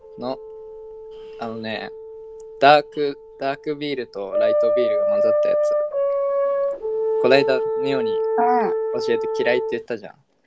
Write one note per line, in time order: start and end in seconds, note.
0.00 4.31 A4
4.31 5.91 D5
5.91 6.74 C#5
6.80 9.86 A4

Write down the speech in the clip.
のあのねダークダークビールとライトビールが混ざったやつ。こないだミオにあ教えて嫌いって言ったじゃん。